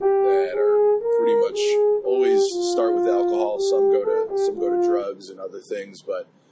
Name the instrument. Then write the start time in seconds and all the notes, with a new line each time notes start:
horn
0.00 G4
0.53 G#4
1.00 A#4
1.52 G#4
2.03 G4
2.50 F4
3.54 G4
4.03 A4
4.29 G4
4.56 F4